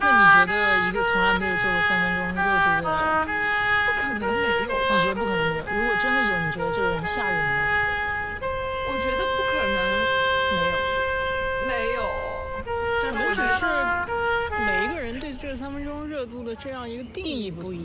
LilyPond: \new Staff \with { instrumentName = "oboe" } { \time 4/4 \tempo 4 = 128 g'4 gis'4 ais'4 gis'4~ | gis'4 g'4 dis'4 gis'4~ | gis'4 ais'4 c''4 ais'4 | gis'2 ais'4 gis'4~ |
gis'2 c''2~ | c''1~ | c''2. ais'4 | gis'8 fis'8 f'4 ais'4 gis'4 | }